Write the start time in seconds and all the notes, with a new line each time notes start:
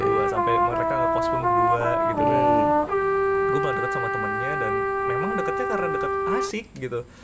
0.00 G4
0.35 F4
0.71 E4
1.42 F4
1.83 E4
2.15 D4
2.88 G4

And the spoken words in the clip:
berdua sampai mereka ngekos pun berdua gitu kan. Hmm. Gue malah deket sama temennya dan memang deketnya karena deket asik gitu.